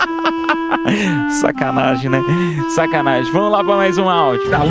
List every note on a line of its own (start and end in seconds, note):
0.03 1.02 E4
1.02 1.52 D4
1.52 2.03 C4
2.04 2.54 F4
2.54 3.55 E4
3.55 4.06 F4
4.09 4.59 G4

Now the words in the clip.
Sacanagem, né? Sacanagem. Vamos lá para mais um áudio.